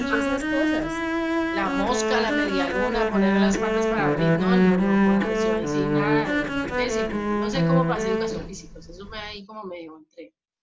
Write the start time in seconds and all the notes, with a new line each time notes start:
0.00 C#4
0.40 D#4
0.82 E4
1.66 C#4
1.87 A3
2.28 D4
2.49 C#4
2.71 B3
2.92 A3
3.12 G3
3.56 A3
3.98 D3
4.17 E3
4.38 F#3
4.79 G3
5.23 A3
5.62 D3
6.25 D4
6.47 C#4
6.68 B3
6.88 A3
7.12 G#3
7.54 E3
7.94 A3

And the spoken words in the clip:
Y esas cosas. La mosca, la media luna, poner las patas para arriba. No, no, no, jodas, yo ahí sí nada, pésimo. No sé cómo pasé educación física, eso fue ahí como medio entre,